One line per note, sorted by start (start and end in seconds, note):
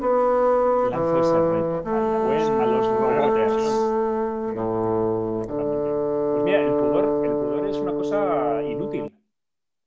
0.00 0.91 B3
0.91 1.82 E3
1.84 4.54 A3
4.54 5.45 A2
5.47 9.08 D3